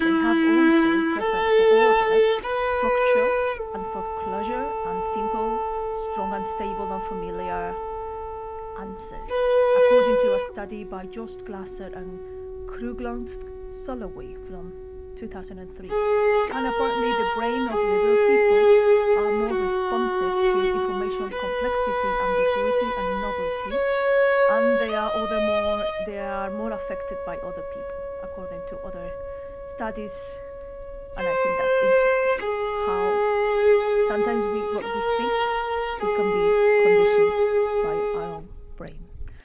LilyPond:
\new Staff \with { instrumentName = "violin" } { \time 4/4 \tempo 4 = 50 e'4 a'4 b'4 a'4~ | a'2.~ a'8. b'16~ | b'8. fis'2.~ fis'16~ | fis'4~ fis'16 gis'8 ais'4 gis'4~ gis'16~ |
gis'16 fis'4. b'2 cis''16~ | cis''8. dis''4 cis''2~ cis''16~ | cis''2 c''4 gis'4~ | gis'4 ais'4 gis'2 | }